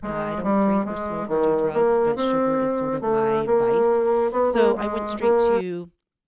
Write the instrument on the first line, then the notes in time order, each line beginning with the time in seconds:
bassoon
0.02 G#3
0.43 G3
0.85 G#3
1.28 D#3
1.73 A#3
2.15 C4
3.01 A3
3.46 A#3
4.31 B3
4.52 A#3
4.75 G#3
5.20 A#3